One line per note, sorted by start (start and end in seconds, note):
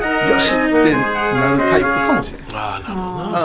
0.00 0.24 D#4
0.00 0.47 A#4
0.00 0.90 D#5
0.00 0.44 F#5
0.24 0.46 C#4
0.46 0.69 C4
0.46 0.92 D#4
0.46 0.68 G#5
0.71 0.92 A#3
0.71 0.90 F#5
0.90 1.36 G#3
0.90 1.59 G#4
0.90 1.34 C5
0.90 1.12 G#5
1.14 1.34 F#5
1.34 2.25 C#4
1.34 1.57 C#5
1.34 1.56 F5
1.57 1.81 F#4
1.57 1.79 C5
1.57 1.79 D#5
1.81 2.26 G#4
1.81 2.26 C#5
1.81 2.25 F5